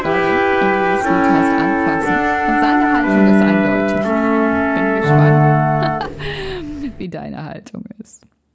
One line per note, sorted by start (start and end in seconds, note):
0.00 1.00 E4
0.00 1.03 G4
0.00 1.03 B4
0.00 2.03 G5
1.01 2.01 C#4
1.01 2.02 E4
1.01 3.03 A4
2.02 4.02 D4
2.02 3.04 D4
2.02 3.03 F#5
3.03 4.04 G3
3.03 4.03 B4
3.03 5.03 E5
4.03 5.04 A3
4.03 5.03 C#4
4.03 6.04 A4
5.03 6.04 D3
5.03 6.04 A3
5.03 6.03 F#5